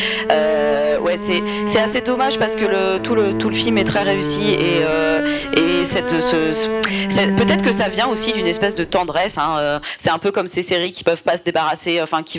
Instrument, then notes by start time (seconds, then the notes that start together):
cello
0.00 A3
0.97 G#3
1.94 A3
2.97 A2
3.93 D3
4.90 D4
5.43 C#4
5.89 B3
6.38 A3
6.86 G3
7.83 A3